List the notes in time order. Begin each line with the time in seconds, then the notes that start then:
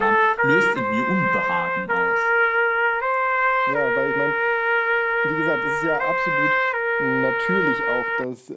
0.00 A4
0.38 A#4
0.76 C5
1.88 A#4
3.01 C5
3.74 A#4
5.99 C5
6.73 A#4